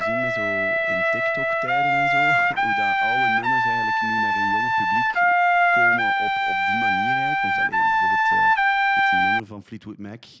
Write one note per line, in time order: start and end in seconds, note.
0.00 1.67 E5
1.67 2.52 F5
2.56 3.42 G5
3.42 5.14 A5
5.14 5.98 F5
5.98 7.69 G5
7.71 8.56 A5
8.56 9.40 G5